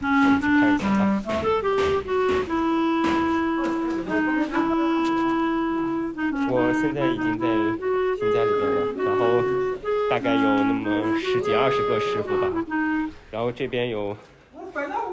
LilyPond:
\new Staff \with { instrumentName = "clarinet" } { \time 4/4 \tempo 4 = 147 cis'4 d'4 g4 a8 a'8 | g'4 fis'4 e'2~ | e'2 dis'4 e'4~ | e'2. dis'8 cis'8 |
dis'4 e'8 dis'8 e'4 fis'4 | gis'2 fis'2 | gis'4 cis'4. dis'8 e'8 fis'8 | gis'2 fis'8. e'16 dis'4 | }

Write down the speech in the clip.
我们去看一下啊。我现在已经在新家里边了，然后大概有那么十几二十个师傅吧，然后这边有。